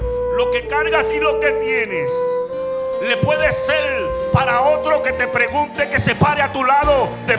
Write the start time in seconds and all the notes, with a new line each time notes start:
0.00 B4
0.63 A4
1.87 B4
2.47 C5